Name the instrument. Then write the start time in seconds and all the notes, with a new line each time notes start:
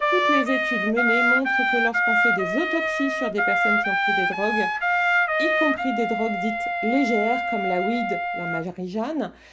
trumpet
0.00 D5
0.45 D#5
0.96 F5
1.44 G5
1.93 F5
2.38 D#5
3.37 F5
3.84 G5
4.32 G#5
4.80 F5
5.27 D#5
5.77 F5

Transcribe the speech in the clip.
Toutes les études menées montrent que lorsqu'on fait des autopsies sur des personnes qui ont pris des drogues, y compris des drogues dites légères comme la weed, la marijuana,